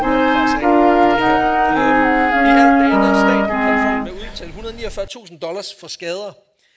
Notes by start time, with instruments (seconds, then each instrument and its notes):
0.00 bassoon C4, clarinet D#4, oboe C5, flute G#5
0.60 bassoon D4, clarinet F4, oboe A#4, flute F5
1.17 bassoon D#4, clarinet D#4, flute F#5
1.74 bassoon C4, oboe G#4, flute G#5
2.02 flute F#5
2.31 clarinet C#4, bassoon C#4, flute F5
2.88 bassoon G3, oboe A#4, flute D#5
3.47 bassoon G#3, clarinet C4, oboe G#4